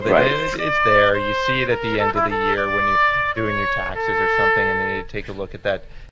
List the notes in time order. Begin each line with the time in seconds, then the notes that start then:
0.00 C5
0.58 D5
1.13 C5
1.70 A#4
1.98 A4
2.14 E4
2.29 A4
2.56 D5
3.35 C#5
3.95 A4